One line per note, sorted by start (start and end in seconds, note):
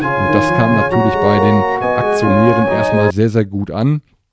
0.00 0.22 C#3
0.00 0.91 F4
0.00 1.80 C#5
0.00 0.90 G#5
0.26 0.47 D#3
0.47 0.68 F3
0.68 0.90 C#3
0.90 1.12 F#3
0.90 2.21 F#4
0.90 1.80 A#5
1.12 1.35 G#3
1.36 1.81 A#3
1.80 2.00 B3
1.80 2.25 D#5
1.80 3.11 G#5
2.00 2.23 G#3
2.21 2.69 C#4
2.21 2.66 F4
2.21 2.92 C#5
2.69 2.90 F#3
2.69 3.11 D#4
2.90 3.11 G#3
2.90 3.11 C5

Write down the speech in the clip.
und das kam natürlich bei den Aktionären erstmal sehr, sehr gut an.